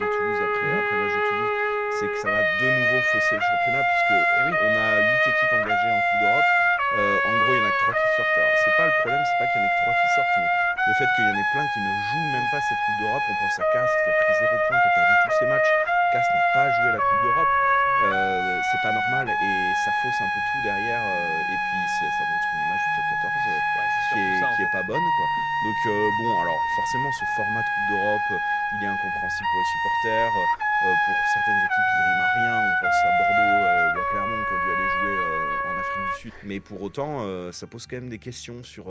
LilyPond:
\new Staff \with { instrumentName = "trumpet" } { \time 4/4 \tempo 4 = 53 gis'2 dis''4 f''4 | dis''4 f''4 cis''4 dis''4 | f''4. fis''8 gis''2 | dis''4 f''8 dis''8 f''4 cis''4 |
fis''4 gis''2.~ | gis''2 ais''2 | gis''2 ais''4 gis''4 | fis''4 f''4 cis''2 | }